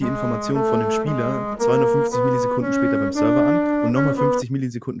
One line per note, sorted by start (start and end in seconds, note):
0.01 0.53 G#3
0.53 1.05 A3
1.05 1.57 G#3
1.58 2.10 A#3
2.10 2.60 B3
2.60 3.12 C#4
3.14 3.92 D4
3.93 4.15 C#4
4.15 4.41 B3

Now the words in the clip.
die Information von dem Spieler 250 Millisekunden später beim Server an und nochmal 50 Millisekunden